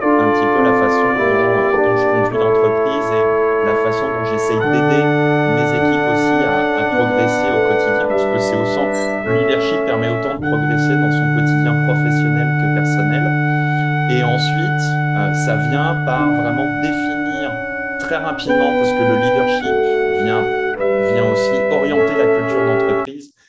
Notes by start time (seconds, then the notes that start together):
0.00 D4 F4 A4 D5
0.56 C4
1.15 A#3 E4 G4
1.75 D4
2.31 A3 E4 A4 C#5
4.60 D3 D4 F#5
5.78 D4
6.36 C#4
6.90 B3 B4
7.51 A3
8.09 G3 E5
9.23 A3 C#4 A4
10.38 D3 D4 F#5
16.16 D4
17.30 C#4
18.45 B3 B4 G5
19.60 A3 F#4 F#5
20.76 G3 B4 E5
21.90 A3 C#4 A4
22.49 G4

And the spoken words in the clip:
un petit peu la façon dont, euh, je conduis l'entreprise et la façon dont j'essaye d'aider mes équipes aussi à, progresser au quotidien, parce que c'est au sens, le leadership permet autant de progresser dans son quotidien professionnel que personnel. Et ensuite, euh, ça vient par vraiment définir très rapidement, parce que le leadership vient, vient aussi orienter la culture d'entreprise,